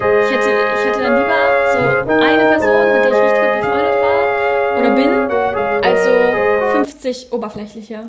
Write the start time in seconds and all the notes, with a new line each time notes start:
0.00 G#3 G#4 C5 D#5
1.00 C#4 C#5 F5
1.80 C#3 C5
2.05 D#4 A#4 G5
2.58 G#3 C5 G#5
3.10 G#4 D#5
3.61 C#4 C#5 F5
4.78 C4
5.29 A#3 F#4 F#5
5.53 G#3 G#4 F5
5.81 F#3 A#4 D#5
6.32 G#3 G#4 C5
6.59 F#4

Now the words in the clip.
Ich hätte, ich hätte dann lieber so eine Person, mit der ich richtig gut befreundet war oder bin, als so 50 oberflächliche.